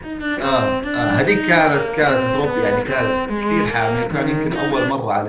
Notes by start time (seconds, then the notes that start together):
0.03 D#4
0.20 D4
0.42 C4
0.83 D4
1.25 D#4
1.60 A#3
2.06 C4
2.44 B3
2.87 C4
3.29 G#3
3.68 A#3
4.10 D#3
4.54 D#4
4.74 D4